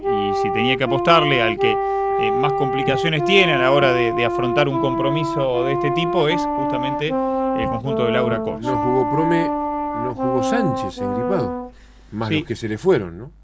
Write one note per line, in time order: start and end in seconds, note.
0.00 0.78 G4
0.80 1.55 F4
1.55 3.11 G4
3.13 4.67 F4
4.67 5.45 E4
5.49 6.24 F4
6.24 7.02 D4
7.04 7.81 C4
7.81 8.59 A3
8.60 10.13 D4
10.13 10.91 C4
10.93 11.71 B3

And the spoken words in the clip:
Y si tenía que apostarle al que eh, más complicaciones tiene a la hora de, de afrontar un compromiso de este tipo es justamente el conjunto de Laura Cors. No jugó Prome, no jugó Sánchez engripado. Más Sí. los que se le fueron, ¿no?